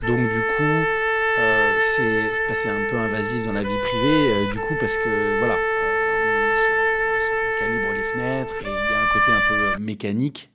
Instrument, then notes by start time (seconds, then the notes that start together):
oboe
0.02 A4
3.63 B4
4.56 A4
8.63 D5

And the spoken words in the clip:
Donc, du coup, euh, c'est bah, un peu invasif dans la vie privée, euh, du coup, parce que, voilà, euh, on, se- on se- on calibre les fenêtres et il y a un côté un peu mécanique,